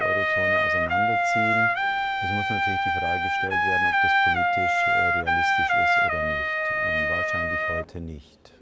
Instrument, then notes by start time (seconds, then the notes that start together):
trumpet
0.00 D#5
0.89 F5
1.75 G5
3.49 G#5
3.92 G5
4.35 F5
5.25 G5
5.69 F5
6.09 D#5